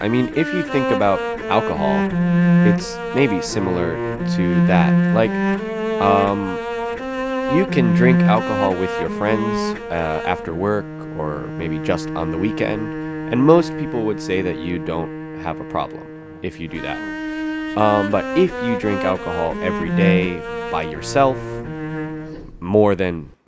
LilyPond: \new Staff \with { instrumentName = "cello" } { \time 4/4 \tempo 4 = 86 dis'8 d'8 c'8 ais8 a8 g8 f4 | ais4 ais,4 f4. g8 | a4 ais4 c'4 f4 | c'8 ais8 gis4 ais4 dis4~ |
dis1~ | dis1 | dis'4. d'8 c'8 b8 c'8 ais8 | gis8 f8 ais4 ais,4 dis4 | }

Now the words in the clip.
I mean, if you think about alcohol, it's maybe similar to that. Like, um, you can drink alcohol with your friends uh, after work or maybe just on the weekend, and most people would say that you don't have a problem if you do that. Um, but if you drink alcohol every day by yourself, more than